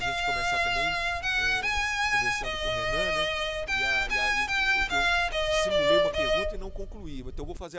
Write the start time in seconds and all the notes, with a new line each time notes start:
0.00 F5
1.22 F#5
1.62 G#5
2.43 D#5
3.67 G5
4.09 G#5
4.47 G5
4.89 F5
5.32 D#5
5.70 D5
6.13 D#5